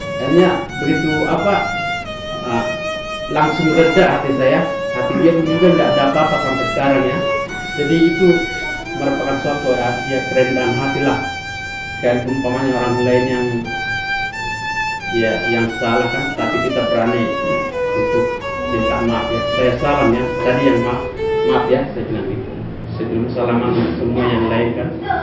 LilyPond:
\new Staff \with { instrumentName = "violin" } { \time 4/4 \tempo 4 = 88 cis''4 fis''4 f''4 dis''4~ | dis''4 f''4 cis''2 | d''4 e''4 cis''4 fis''4~ | fis''4 g''2.~ |
g''2 a''2 | g''4 a''4 g''4 fis''4 | e''8 d''8 cis''4 b'4 cis''4 | d''4 cis''8 b'4. a'4 | }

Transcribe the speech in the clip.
Akhirnya begitu apa uh, langsung reda hati saya. Hati dia pun juga nggak ada apa-apa sampai sekarang ya. Jadi itu merupakan suatu ya, ya kerendahan hati lah. Sekalipun pamannya orang lain yang ya yang salah kan tapi kita berani untuk minta maaf ya. Saya salam ya tadi yang maaf maaf ya saya bilang gitu. Sebelum salaman semua yang lain kan